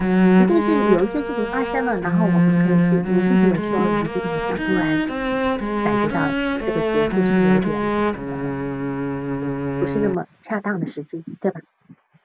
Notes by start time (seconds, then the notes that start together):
0.00 F#3
0.48 G#3
1.00 A#3
2.05 F3
3.04 F#3
3.56 G#3
4.05 A#3
4.57 D#4
5.08 C4
5.59 G#3
6.10 C#4
6.60 A3
7.11 F#3
7.63 G#3
8.14 C#3